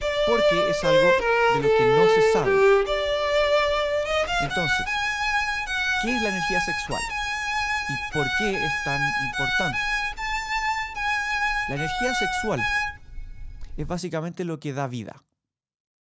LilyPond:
\new Staff \with { instrumentName = "violin" } { \time 4/4 \tempo 4 = 148 d''2 c''4 ais'4 | a'2 g'4 d''4~ | d''2 dis''8 f''8 fis''4 | gis''2 fis''4 gis''4~ |
gis''4 ais''8 gis''2~ gis''8 | fis''4 gis''2 fis''4 | gis''4 a''2 gis''4~ | gis''4 fis''2 gis''4 | }